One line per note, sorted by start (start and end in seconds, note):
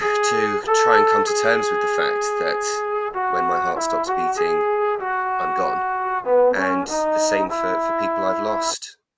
0.00 0.63 G#4
0.66 1.25 A4
1.25 3.12 G#4
3.13 3.76 F#4
3.76 4.07 E4
4.07 4.36 F#4
4.36 4.99 G#4
4.99 6.24 F#4
6.24 6.55 B3
6.56 6.87 C#4
6.88 7.49 D#4
7.49 8.74 E4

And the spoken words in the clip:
to try and come to terms with the fact that when my heart stops beating i'm gone. And the same for, for people i've lost